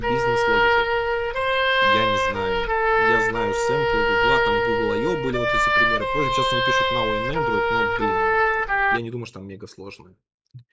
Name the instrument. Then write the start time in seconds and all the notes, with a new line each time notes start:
oboe
0.02 A#4
1.34 C5
2.34 A#4
2.67 A4
3.33 A#4
5.33 D5
6.00 C5
7.34 A#4
7.99 A4
8.68 G4